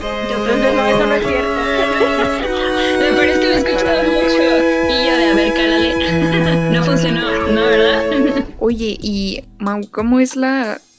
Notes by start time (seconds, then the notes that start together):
0.00 G#3 G#4 C5 D#5
1.21 C#4 C#5 E5
2.40 D#4 F#4 B4 F#5
3.60 E4 G#5
6.07 E3
7.20 A3 A4 C#5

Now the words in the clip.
Yo Entonces, no, eso no es cierto. Me parece que lo he escuchado mucho. Y yo de, a ver, cálale. no funcionó, ¿no, verdad? Oye, y Mau, ¿cómo es la